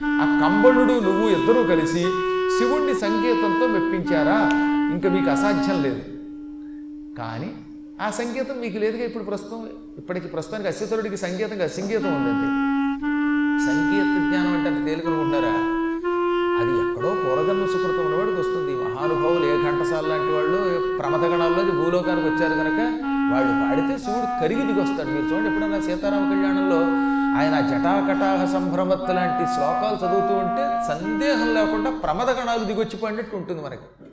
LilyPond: \new Staff \with { instrumentName = "clarinet" } { \time 4/4 \tempo 4 = 60 d'4 e'4 fis'4 e'4 | d'4 cis'4 d'2~ | d'1 | cis'4 d'2 e'4 |
f'4 fis'2 f'4 | fis'4 f'4 dis'4 cis'4 | b8 cis'8 dis'4 cis'2~ | cis'4 b4 ais4 dis'4 | }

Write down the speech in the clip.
ఆ కంబలుడు నువ్వు ఇద్దరూ కలిసి శివుణ్ణి సంగీతంతో మెప్పించారా? ఇంకా మీకు అసాధ్యం లేదు. కానీ ఆ సంగీతం మీకు లేదుగా ఇప్పుడు ప్రస్తుతం? ఇప్పటికి ప్రస్తుతానికి అశ్వతరుడికి సంగీతంగా సంగీతం ఉందంతే. సంగీత జ్ఞానం అంటే అంత తేలికనుకుంటున్నారా? అది ఎక్కడో పూర్వజన్మ సుకృతం ఉన్నవాడికి వస్తుంది. మహానుభావులు ఏ ఘంటసాల లాంటి వాళ్ళు ప్రమథగణాల్లో భూలోకానికి వచ్చారు కనుక వాళ్ళు పాడితే శివుడు కరిగి దిగొస్తాడు. మీరు చూడండి ఎప్పుడన్నా సీతారామ కళ్యాణంలో ఆయన జటాకటాహ సంభ్రమత్ లాంటి శ్లోకాలు చదువుతూ ఉంటే సందేహం లేకుండా ప్రమదగణాలు దిగొచ్చి పడినట్టు ఉంటుంది మనకి.